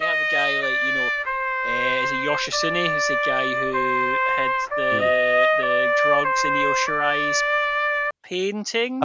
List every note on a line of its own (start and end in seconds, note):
0.00 0.62 D#5
0.62 1.24 D5
1.25 2.50 C5
2.51 3.73 D5
3.73 4.66 C5
4.70 4.99 D5
4.99 5.62 D#5
5.62 6.24 D5
6.24 6.86 C5
6.86 8.11 D5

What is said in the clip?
You have a guy like you know. Uh, is it Yoshitsune? Is the guy who had the the drugs in Io Shirai's painting?